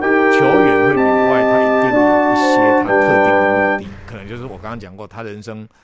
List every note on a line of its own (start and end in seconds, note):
0.00 0.49 D#4
0.00 1.93 G4
0.00 0.95 A#4
0.00 0.96 G5
0.50 0.94 D4
0.94 1.89 C4
0.94 1.91 D#5
0.94 2.87 A5
1.90 2.85 D4
1.90 2.86 F#4
1.90 2.39 D5
2.40 2.85 C5
2.85 3.83 G3
2.85 3.81 D4
2.85 3.80 B4
2.85 3.82 G5